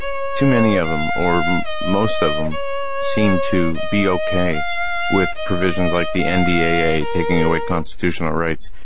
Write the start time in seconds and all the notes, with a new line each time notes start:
0.00 C#5
0.84 F5
1.64 D#5
2.50 C#5
3.74 D#5
4.52 F5
5.35 D#5
6.18 F5
7.00 A#4